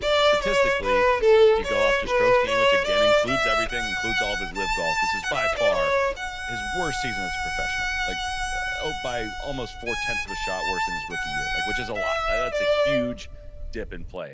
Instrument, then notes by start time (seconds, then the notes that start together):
violin
0.02 D5
0.41 C#5
0.82 B4
1.20 A4
1.64 C#5
2.07 B4
2.47 C#5
2.84 D5
3.27 E5
3.69 F#5
4.55 A5
5.23 F#5
5.34 E5
5.56 D5
5.73 C#5
6.16 F#5
9.85 G#5
10.27 A5
11.09 F#5
11.95 E5
12.51 D5